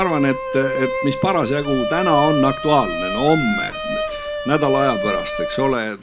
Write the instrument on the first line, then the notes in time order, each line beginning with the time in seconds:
violin
0.00 C5
1.64 D5
2.47 D#5
3.28 F5
3.72 D#5
4.09 D5